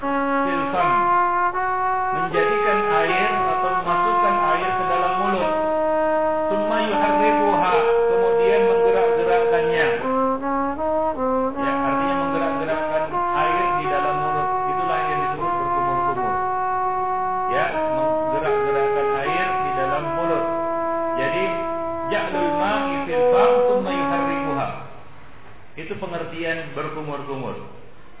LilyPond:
\new Staff \with { instrumentName = "trombone" } { \time 4/4 \tempo 4 = 78 cis'4 f'4 fis'4 gis'4 | fis'4 f'4 fis'4 dis'4~ | dis'4 d'4 ais2~ | ais4 c'8 cis'8 dis'8 c'8 cis'4~ |
cis'8 dis'8 f'4 fis'2 | f'4 fis'2 dis'4 | gis'4 fis'4 e'2~ | e'4 d'8 cis'8 b4 cis'4 | }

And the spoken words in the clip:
fil fam. Menjadikan air atau memasukkan air ke dalam mulut. Summa yuharribuha, kemudian menggerak-gerakkannya. Ya, artinya menggerak-gerakkan air di dalam mulut. Itulah yang disebut berkumur-kumur ya menggerak-gerakkan air di dalam mulut. Jadi ja'lul ma'i fil fam thumma yuharrikuha. Itu pengertian berkumur-kumur.